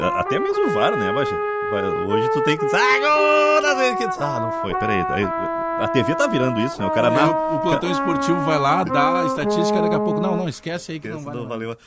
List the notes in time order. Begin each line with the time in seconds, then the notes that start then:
0.00 F4
0.25 G4
0.53 G#4
2.09 A4
2.57 G#4
3.15 G4
3.65 F#4
4.17 E4
4.71 F#4
5.21 E4
6.78 D#4
7.83 C#4
8.87 C4
9.42 G#3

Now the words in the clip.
Até mesmo o VAR, né, Baixa? Vai- Hoje tu tem que dizer. Ah, não. Ah, não foi, peraí. Aí, A TV tá virando isso, né? O cara narra. o, o plantão esportivo vai lá, dá a estatística, daqui a pouco, não, não, esquece aí que não Esse vale. não valeu.